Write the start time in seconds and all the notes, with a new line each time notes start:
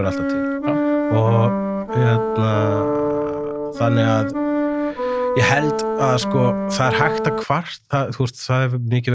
0.00 C#4
0.61 D4
1.24 G3
1.86 A3
2.49 D3
3.73 C#4
4.32 D4
4.95 B3
5.56 A3
6.19 G3
6.82 A3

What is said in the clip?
verða alltaf til Já. og hérna, þannig að ég held að sko það er hægt að kvart það, þú veist, það hefur mikið